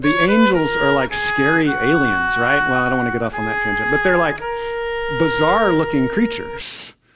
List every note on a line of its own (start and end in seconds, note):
0.02 0.27 C#5
0.27 0.54 B4
0.54 1.09 A#4
1.10 1.65 G#4
1.65 3.30 F#4
3.32 4.40 G#4
4.40 6.60 A#4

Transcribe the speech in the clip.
the angels are like scary aliens, right? Well, I don't want to get off on that tangent, but they're like bizarre looking creatures.